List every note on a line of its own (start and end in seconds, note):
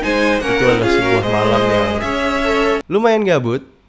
0.00 0.40 G#3
0.00 0.40 D#4
0.00 0.43 C5
0.00 0.40 G#5
0.40 0.60 A#3
0.40 0.61 C#4
0.40 0.81 A#4
0.40 0.80 F#5
0.64 0.81 C4
0.64 0.81 D#4
0.81 1.21 C#4
0.81 1.01 F4
0.81 1.01 G#4
0.81 1.22 F5
1.01 1.22 F#4
1.01 1.20 A#4
1.20 2.01 G#3
1.20 2.43 G#4
1.20 2.00 C5
1.20 2.00 D#5
2.00 2.81 C#4
2.00 2.81 C#5
2.00 2.80 E5
2.44 2.81 A4